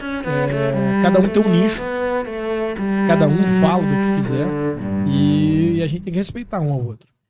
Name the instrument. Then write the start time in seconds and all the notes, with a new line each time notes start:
cello
0.00 C#4
0.23 B3
0.51 A3
0.73 G3
1.26 A3
1.77 B3
2.25 A3
2.78 G3
3.28 F#3
3.73 G3
4.28 D3
4.79 G2